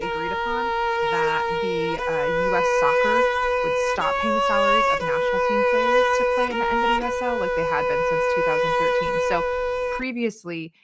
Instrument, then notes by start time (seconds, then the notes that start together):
violin
0.00 A#4
1.97 B4
4.00 C#5
5.00 B4
6.50 A#4
7.01 B4